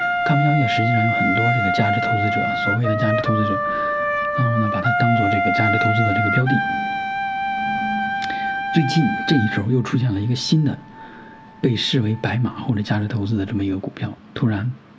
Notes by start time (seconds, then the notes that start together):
0.00 F5
2.83 D#5
3.24 D5
4.83 F5
6.45 G5
9.64 A5